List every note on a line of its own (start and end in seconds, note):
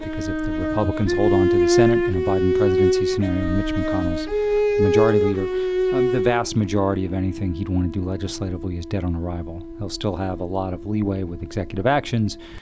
0.00 1.06 D#4
1.06 2.12 F4
2.12 3.19 F#4
3.20 4.27 D#4
4.27 5.34 G#4
5.34 6.41 F#4
6.42 12.58 E4